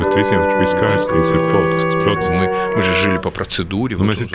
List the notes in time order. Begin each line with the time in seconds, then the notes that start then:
0.00 G3 D4 B4
0.53 F#3
1.06 E3 G4 C#5
2.14 F#3 F#4 A#4
2.69 E4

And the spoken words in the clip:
visiem taču bija skaidrs, ka tas ir politisks process. Nu, mēs it